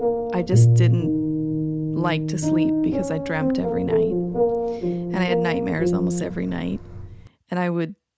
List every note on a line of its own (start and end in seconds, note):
0.00 0.48 A#3
0.51 0.99 A#2
0.99 2.42 D#3
2.42 2.90 D#4
2.92 3.39 C#4
3.39 3.63 C4
3.63 3.87 A#3
3.88 4.09 A3
4.09 4.33 F3
4.34 4.81 A#3
4.81 5.27 F3
5.27 5.75 A#3
5.79 6.27 F3